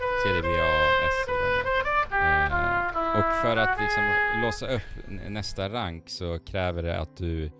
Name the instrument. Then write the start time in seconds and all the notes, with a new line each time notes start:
oboe
0.00 B4
0.42 C5
1.27 B4
1.64 C5
1.83 D5
2.10 G4
2.49 F4
2.94 E4
3.55 F#4
3.76 G#4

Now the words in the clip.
C, D, B, A, S eller vad det nu är. Eh, och för att liksom låsa upp nästa rank så kräver det att du,